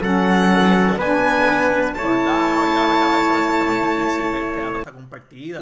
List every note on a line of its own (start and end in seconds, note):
0.00 0.96 F#3
0.00 0.97 C#4
0.00 0.98 A4
0.00 0.99 F#5
0.96 1.93 B3
0.96 1.98 D4
0.96 1.95 B4
0.96 1.94 G#5
1.94 4.84 A3
1.94 4.84 E4
1.94 4.84 C#5
1.94 4.84 A5